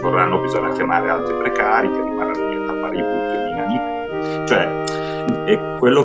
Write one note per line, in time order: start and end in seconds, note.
0.00 0.59 C3
0.00 1.17 D#4
0.00 0.87 G4
0.00 1.15 C5
0.59 1.17 C4
0.92 1.47 G#4
1.15 1.76 B3
1.15 1.76 F4
1.15 1.73 D5
1.47 2.05 G4
1.76 2.34 C4
1.76 3.50 D#4
1.76 2.92 D#5
2.07 2.34 G#4
2.34 2.92 G3
2.34 2.92 A#4
2.93 3.51 G#3
2.93 3.49 C5
2.93 4.07 F5
3.49 4.08 A#3
3.49 4.07 D4
3.49 5.82 A#4
4.07 5.83 D#3
4.07 5.82 G4
4.07 5.81 D#5